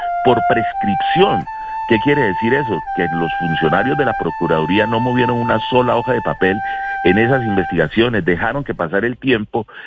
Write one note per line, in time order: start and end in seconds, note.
0.00 0.71 F5
0.72 1.42 G5
1.44 2.84 A5
2.84 4.25 G5
4.26 6.38 A5
6.38 7.79 G5